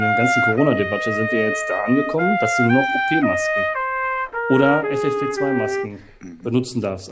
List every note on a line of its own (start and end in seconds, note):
0.00 0.54 F5
0.56 2.17 D#5
2.17 2.69 F5
2.69 3.22 G5
3.22 3.74 D#5
3.74 4.28 C5
4.33 4.83 A#4
4.83 5.36 G#4
5.36 5.89 G4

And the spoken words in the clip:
der ganzen Corona-Debatte sind wir jetzt da angekommen, dass du nur noch OP-Masken oder FFP2-Masken Mhm. benutzen darfst,